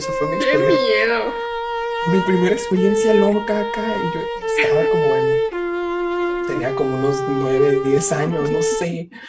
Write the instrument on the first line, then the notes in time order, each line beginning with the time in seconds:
violin
0.00 C5
1.07 A#4
2.76 A4
3.32 A#4
4.40 A4
5.52 F4
6.64 G4
8.29 A4